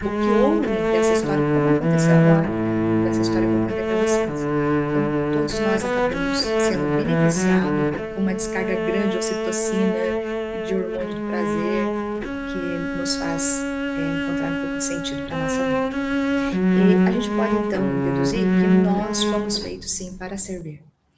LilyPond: \new Staff \with { instrumentName = "cello" } { \time 4/4 \tempo 4 = 98 gis4 a4 d4 e4 | a,2 a4 d4~ | d4 a8 b8 cis'8 a8 d8 e8 | fis8 d8 a2.~ |
a2 gis2 | cis'1~ | cis'4 c'4 cis'4 fis4 | gis4 cis4 fis4 gis4 | }